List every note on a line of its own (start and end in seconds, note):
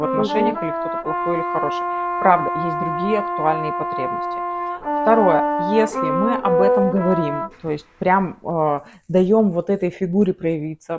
0.00 0.27 C4
0.27 0.54 D4
0.54 1.05 E4
1.05 4.80 F4
4.84 5.91 D4
5.93 6.42 C4
6.42 6.96 B3
6.96 7.50 E4